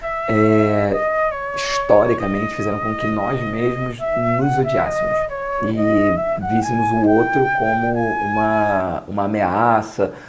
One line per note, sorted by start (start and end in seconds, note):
0.01 0.89 E5
0.90 1.31 D#5
1.31 2.18 C#5
2.18 3.95 D#5
3.98 4.40 E5
4.40 4.62 F#5
4.63 4.84 E5
4.84 5.28 D#5
5.28 5.73 C#5
5.75 6.16 D#5
6.16 6.38 E5
6.40 6.62 F#5
6.62 7.06 G#5
7.06 7.94 G5
7.94 8.81 G#5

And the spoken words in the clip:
é, historicamente fizeram com que nós mesmos nos odiássemos e víssemos o outro como uma, uma ameaça